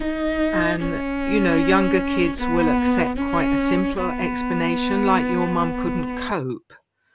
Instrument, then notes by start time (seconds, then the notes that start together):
viola
0.00 D#4
0.79 C#4
2.39 B3
3.16 C#4
3.97 B3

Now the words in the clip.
And, you know, younger kids will accept quite a simpler explanation, like your mum couldn't cope